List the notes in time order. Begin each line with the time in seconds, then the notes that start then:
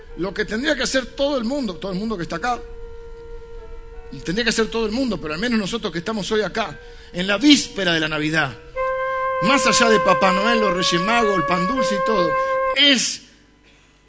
0.00 A#4
8.75 C5
10.74 C#5
11.75 C5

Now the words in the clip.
lo que tendría que hacer todo el mundo, todo el mundo que está acá, tendría que hacer todo el mundo, pero al menos nosotros que estamos hoy acá, en la víspera de la Navidad, más allá de Papá Noel, los Reyes Magos, el pan dulce y todo, es